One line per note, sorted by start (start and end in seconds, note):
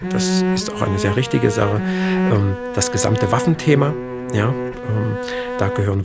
0.02 0.59 F#3
0.59 1.17 G#3
1.17 1.76 A#3
1.76 2.35 F#3
2.36 3.53 B3
3.54 4.72 B2
4.73 5.86 B3